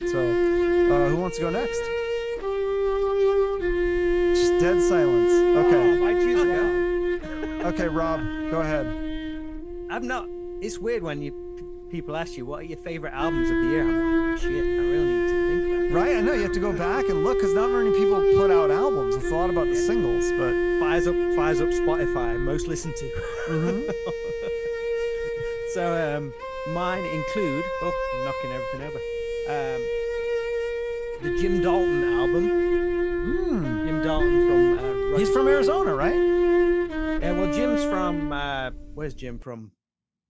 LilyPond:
\new Staff \with { instrumentName = "viola" } { \time 4/4 \tempo 4 = 50 f'4 ais'4 g'4 f'4~ | f'2 dis'2 | f'2. e'4 | f'2 g'2 |
f'2. ais'4~ | ais'2 c''2 | ais'2 f'2 | dis'8 f'8 g'4 f'8. dis'16 d'4 | }